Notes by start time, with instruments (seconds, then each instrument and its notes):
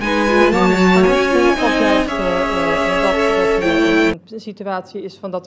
0.00 cello G#3, viola D#4, violin B4 G#5
0.28 viola F4
0.51 cello F#3, viola F#4, violin C#5 A5
1.03 cello C#4, violin G#5
1.30 viola F4
1.55 cello C4, viola D#4, violin D#5
2.06 cello C#4, viola G#4, violin C#5 E5
3.12 viola A4
3.60 cello A3, viola E4, violin G5